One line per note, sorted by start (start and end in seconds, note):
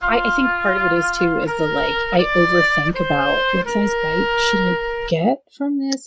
0.01 1.46 F4
1.46 2.18 A#4
2.18 2.91 D5
2.94 3.65 C5
3.65 5.11 A#4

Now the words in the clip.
I, I think part of it is too is the like I overthink about what size bite should I get from this.